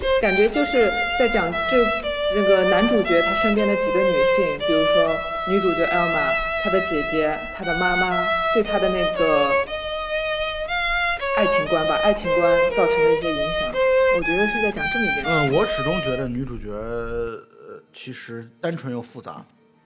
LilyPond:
\new Staff \with { instrumentName = "violin" } { \time 4/4 \tempo 4 = 118 c''8 g''8 f''2 e''4 | d''2 e''4 c''4~ | c''4 d''4 e''2~ | e''2. fis''4 |
e''4 dis''4 cis''4 dis''4~ | dis''4 f''4 cis''4 dis''4 | c''4 ais'4 dis''4 c''4 | gis''4 g''4 f''8 dis''4. | }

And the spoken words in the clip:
感觉就是在讲这 那个男主角他身边的几个女性，比如说女主角 Elma，她的姐姐、她的妈妈对她的那个 爱情观吧，爱情观造成的一些影响。我觉得是在讲这么一件事。嗯，我始终觉得女主角呃，其实单纯又复杂